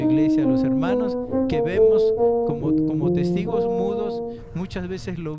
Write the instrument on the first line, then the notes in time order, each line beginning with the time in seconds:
tuba
0.00 D#4
0.42 C4
0.85 B3
1.31 C4
1.51 A#3
1.75 A3
2.17 A#3
2.61 D#3
3.01 F3
3.46 A#3